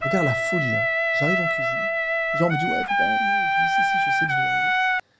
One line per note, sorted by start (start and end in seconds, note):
0.01 2.50 E5
2.50 2.85 F#5
2.87 4.28 G5
4.28 5.00 F#5